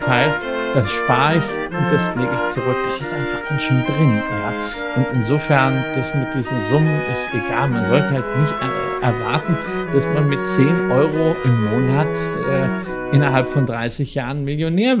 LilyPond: <<
  \new Staff \with { instrumentName = "oboe" } { \time 4/4 \tempo 4 = 140 ais'4 c''4 d''4 dis''8 d''8 | c''4 ais'4 dis''4 f''4 | g''2 f''2 | g''2. ais''4 |
gis''2 fis''4 e''4~ | e''4 dis''4 e''8 dis''8 cis''4~ | cis''2 dis''2 | cis''2 b'2 | }
  \new Staff \with { instrumentName = "trumpet" } { \time 4/4 f'2. ais'8 g'8 | a'4 f'4 c''4 ais'4~ | ais'4 c''2 ais'4~ | ais'2. dis''4~ |
dis''4 cis''8 b'8 ais'4 b'4 | cis''4 b'2. | ais'2 b'2~ | b'4 ais'4 fis'2 | }
  \new Staff \with { instrumentName = "horn" } { \time 4/4 d'4 c'4 ais2 | f'8 dis'8 d'4 g'4 f'4 | dis'2. d'4 | dis'2. fis'4~ |
fis'4 f'4 cis'4 gis'4 | fis'2 e'8 fis'8 gis'4 | fis'2. gis'4~ | gis'4 fis'8 e'8 dis'2 | }
  \new Staff \with { instrumentName = "cello" } { \time 4/4 ais4 a4 ais8 a8 g8 dis8 | f4 ais4 c'4 d'4 | dis'4 c'4 gis4 ais4 | dis2. dis'4 |
b4 cis'4 fis4 gis4 | ais4 b8 ais8 gis8 fis8 e4 | fis2 b8 ais8 gis8 fis8 | e4 fis4 b,2 | }
>>